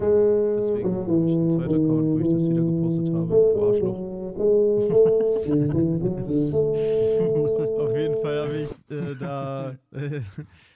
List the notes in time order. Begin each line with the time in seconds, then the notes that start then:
0.00 G#3
0.83 F#3
1.07 E3
1.66 D#3
2.19 E3
3.30 A3
3.54 G#3
3.80 F#3
4.38 G#3
4.91 A3
5.45 D3
5.72 E3
6.02 F#3
6.26 D3
6.51 A3